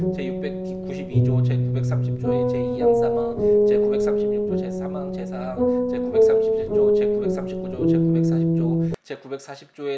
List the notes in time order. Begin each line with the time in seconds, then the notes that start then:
0.00 F#3
1.14 B2
2.24 B3
2.80 A#3
3.37 G#3
4.48 F#3
5.57 B3
6.12 A3
6.69 G#3
7.22 F#3
7.80 E3